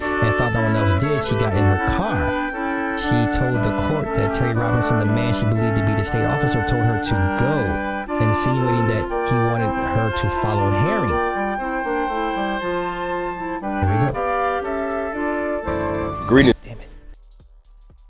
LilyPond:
<<
  \new Staff \with { instrumentName = "flute" } { \time 4/4 \tempo 4 = 119 d''4 e''2 fis''4 | g''2 fis''4 e''4~ | e''4 d''4 e''2 | fis''2 g''2 |
a''2 g''2 | a''2 g''2~ | g''4 a''2 g''4 | f''4 e''4 d''4 c''4 | }
  \new Staff \with { instrumentName = "oboe" } { \time 4/4 a'4. b'8 cis''8 b'8 a'4 | b'4 a'2 b'4 | a'8 g'8 fis'4 b'4 a'4~ | a'2 ais'4 b'4 |
d''4 a'4 d''4 c''4~ | c''4 d''2 c''4~ | c''2. b'8 cis''8 | d''4 a'2. | }
  \new Staff \with { instrumentName = "clarinet" } { \time 4/4 fis'4 e'4 a'8 g'8 fis'8 e'8 | d'4 e'4 d'2 | cis'4 d'2 cis'4 | d'1 |
f'2. e'4 | f'2. e'8 d'8 | e'4 f'4. e'8 d'4 | g'2 f'4 e'4 | }
  \new Staff \with { instrumentName = "bassoon" } { \time 4/4 d'4 cis'4 a4 d'8 cis'8 | b4 cis'4 d'4 g4 | a4 b8 a8 g4 a4 | d2 g2 |
d'4 c'4 ais4 c'4 | f'8 e'8 d'8 c'8 ais8 g8 c'8 ais8 | a8 g8 f2 g8 a8 | b4 cis'4 d'4 a4 | }
>>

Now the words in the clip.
and thought no one else did, she got in her car. She told the court that Terry Robinson, the man she believed to be the state officer, told her to go, insinuating that he wanted her to follow Herring. Here we go. Greetings. Damn it.